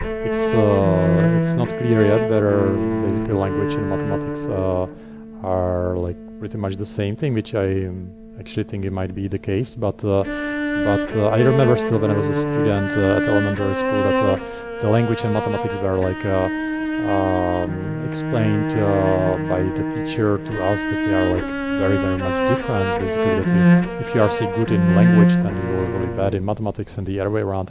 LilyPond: \new Staff \with { instrumentName = "cello" } { \time 4/4 \tempo 4 = 73 a4 e4 a4 a,4 | d2 a2~ | a1~ | a8 d'4 a4 d4 d'8~ |
d'8 c'4 ais2 dis'8~ | dis'4. dis2~ dis8~ | dis4 dis'4 cis'4 c'8 ais8 | a8 f8 ais4 f4 ais,4 | }